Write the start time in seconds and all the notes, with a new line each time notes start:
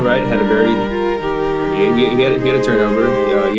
0.00 G3 D4 A#4
0.90 F4
1.18 D#3 D#4 G4
2.37 G#3 G#4 C5
2.98 G4